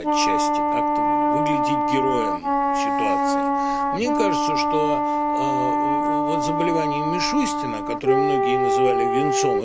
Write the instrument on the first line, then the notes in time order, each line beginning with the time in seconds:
saxophone
0.00 D4
2.39 C#4
4.00 D4
8.01 G4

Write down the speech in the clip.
отчасти, как-то выглядеть героем ситуации. Мне кажется, что э, вот заболевание Мишустина, которое многие называли венцом